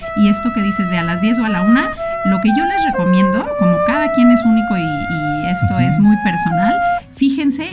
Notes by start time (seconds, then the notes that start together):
0.01 E5
1.45 D#5
1.96 E5
2.46 G5
2.93 C5
3.45 D5
3.93 E5
4.42 F5
6.02 G#5
6.50 F5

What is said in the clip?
Y esto que dices de a las 10 o a la 1, lo que yo les recomiendo como cada quien es único y, esto es muy personal, fíjense